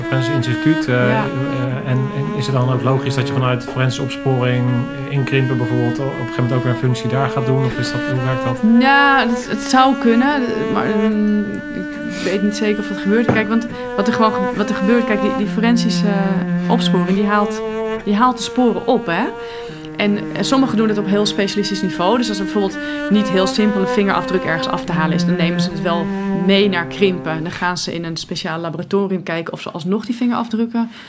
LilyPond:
\new Staff \with { instrumentName = "cello" } { \time 4/4 \tempo 4 = 70 e'8 dis'8 cis'4 gis4 cis4 | cis'2 dis'4 e'4 | a4 d'8 c'8 b4 cis'4 | a4 d'2. |
b4 c'4 f2 | a4 ais2 dis4~ | dis4 dis'4. d'8 c'8 b8 | c'4 f4 g4 c4 | }